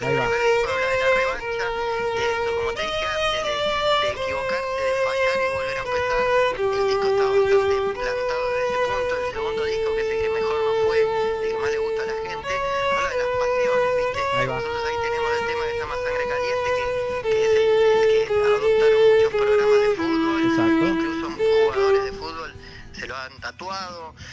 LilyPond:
\new Staff \with { instrumentName = "violin" } { \time 4/4 \tempo 4 = 87 ais'4 c''4 ais'2 | dis''4 d''4 c''2~ | c''8 b'4 g'2 b'8~ | b'4. a'2~ a'8~ |
a'2 cis''4 b'4~ | b'8 cis''8 ais'2 b'4~ | b'4 a'4. gis'8 a'4 | gis'4 e'2 a'8 g'8 | }